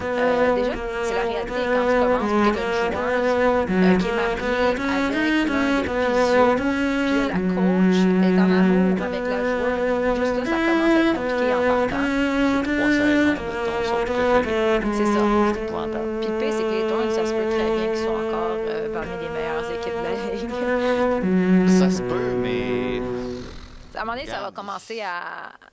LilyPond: \new Staff \with { instrumentName = "cello" } { \time 4/4 \tempo 4 = 82 b4 ais4 b4 gis8 ais8 | b4 fis8 ais8 b8 cis'8 dis'8 cis'8 | b4 cis'4 fis2~ | fis16 b2 e'4 b8.~ |
b16 cis'4 d'4 ais4 b8 a16~ | a16 gis4 a2~ a8.~ | a2 ais2 | b4 fis4 b,2 | }